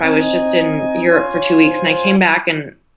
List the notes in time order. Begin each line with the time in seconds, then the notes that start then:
0.00 C4 D#4 D#5 G#5
1.08 C#4 F4 C#5
1.62 C5